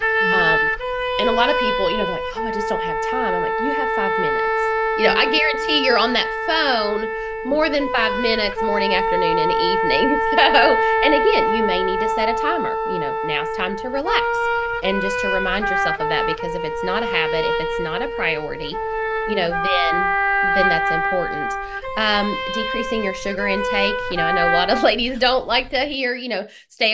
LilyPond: \new Staff \with { instrumentName = "oboe" } { \time 4/4 \tempo 4 = 77 a'4 b'2 a'4~ | a'1~ | a'2 b'4 a'4~ | a'1~ |
a'2 ais'4 b'4 | g'8 a'8 ais'2. | a'4 g'2. | c''2 b'4 g'4 | }